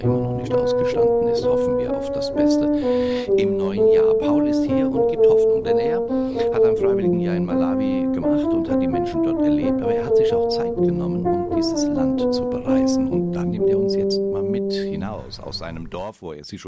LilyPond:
\new Staff \with { instrumentName = "tuba" } { \time 4/4 \tempo 4 = 128 b,4 b4 ais4 b4 | cis'4 d'4 b4 g4 | a4 d'4 c'8 ais8 a4 | ais4 c'8 ais8 a8 g8 f4 |
c'4. d'8 e'8 c'8 f'8 e'8 | d'8 c'8 ais8 a8 ais4 f4 | f'8 e'8 d'8 c'8 b4 c'4 | f4 g2. | }